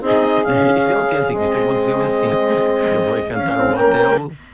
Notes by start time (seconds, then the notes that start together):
0.00 C4 D#4 G#4 D#5
0.44 C#4 F5
0.89 C#3
1.33 G#3 C4 D#5
3.32 C#4 F5
3.56 C4
3.74 A#3 A#4 G5